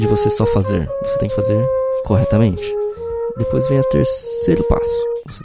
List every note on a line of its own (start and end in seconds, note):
0.00 0.39 G#4
0.39 0.60 A#4
0.63 0.84 C5
0.86 1.27 C#5
1.27 2.06 C5
2.06 2.48 C#5
2.53 2.95 G#4
2.96 3.35 A#4
3.35 4.19 C5
4.23 5.23 A#4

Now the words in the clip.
de você só fazer. Você tem que fazer corretamente. Depois vem o terceiro passo. Você